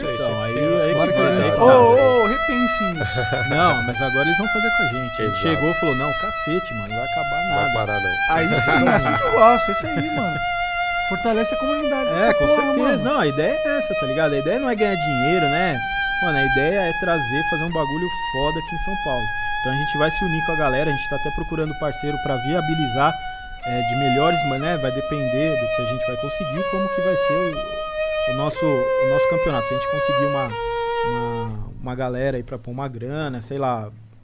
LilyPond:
\new Staff \with { instrumentName = "violin" } { \time 4/4 \tempo 4 = 61 d''2 e''4 fis''4 | g''8 f''8 e''2 f''4 | g''8 f''8 e''4 f''4. dis''8 | d''4 dis''2 f''4 |
g''4 gis''4 ais''4 gis''4~ | gis''2 fis''2 | f''4 dis''2 cis''4 | dis''4 c''4 cis''4 ais'4 | }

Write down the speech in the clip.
sei, Então, aí- aí que vai, possibilidades, aí Ô, ô, repensem isso. Não, mas agora eles vão fazer com a gente. Exato. chegou e falou, não, cacete, mano, não vai acabar Vai nada. parar, não. Aí sim, é assim que eu gosto. É isso aí, mano. Fortalece a comunidade É, com porra, certeza. mano. Não, a ideia é essa, tá ligado? A ideia não é ganhar dinheiro, né? Mano, a ideia é trazer, fazer um bagulho foda aqui em São Paulo. Então a gente vai se unir com a galera, a gente tá até procurando parceiro pra viabilizar é, de melhores, mas, né? Vai depender do que a gente vai conseguir, como que vai ser o, o nosso, o nosso campeonato. Se a gente conseguir uma, uma, uma galera aí pra pôr uma grana, sei lá,